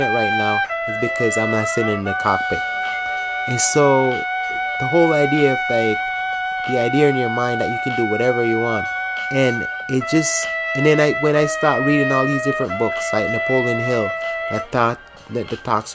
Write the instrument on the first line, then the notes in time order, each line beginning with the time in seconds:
trumpet
0.00 G5
0.68 E5
2.04 F#5
10.00 E5
11.33 D#5
12.68 E5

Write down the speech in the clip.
it right now is because I'm not sitting in the cockpit. And so the whole idea of like the idea in your mind that you can do whatever you want. And it just and then I when I start reading all these different books like Napoleon Hill that thought that, talks